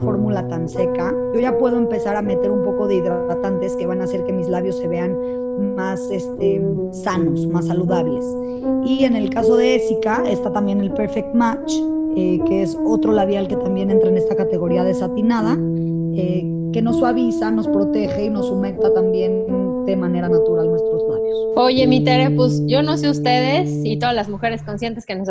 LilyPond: \new Staff \with { instrumentName = "tuba" } { \time 4/4 \tempo 4 = 80 b,4 b4 ais4 b4~ | b1~ | b8 g8 fis8 e4 b4 c'8~ | c'8 a4 b4 cis'4 dis'8~ |
dis'8 e'8 dis'8 cis'8 b8 a4 b8~ | b8 e2 e'4 d'8 | cis'8 b8 a4 b4 a4~ | a4 d2. | }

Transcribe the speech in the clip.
fórmula tan seca, yo ya puedo empezar a meter un poco de hidratantes que van a hacer que mis labios se vean más este, sanos, más saludables. Y en el caso de Ésica está también el Perfect Match, eh, que es otro labial que también entra en esta categoría de satinada, eh, que nos suaviza, nos protege y nos humecta también de manera natural nuestros labios. Oye, mi Tere, pues yo no sé ustedes y todas las mujeres conscientes que nos